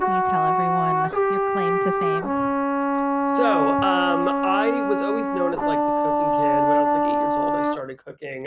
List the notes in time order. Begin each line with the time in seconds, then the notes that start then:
0.00 F#4
1.12 G4
2.23 C#4
5.60 D4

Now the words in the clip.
Can you tell everyone your claim to fame? So um, I was always known as like the cooking kid. When I was like eight years old, I started cooking.